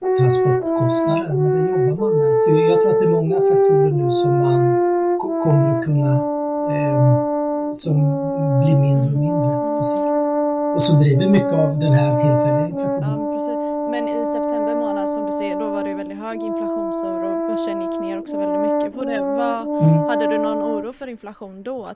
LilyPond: \new Staff \with { instrumentName = "horn" } { \time 4/4 \tempo 4 = 92 fis'4 e'4 fis'4 a'4~ | a'4 g'4 f'2 | e'4 d'2. | cis'2 d'2~ |
d'4 cis'4 d'4. cis'8 | d'1~ | d'4 e'2. | d'4 cis'4 d'2 | }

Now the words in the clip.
transportkostnader, men det jobbar man med. Så jag tror att det är många faktorer nu som man kommer att kunna eh, som blir mindre och mm. mindre mm. på sikt. Och som driver mycket av den här tillfälliga inflationen. Ja, precis. Men i september månad som du ser, då var det väldigt hög inflationsoro och börsen gick ner också väldigt mycket på det. Vad, mm. Hade du någon oro för inflation då?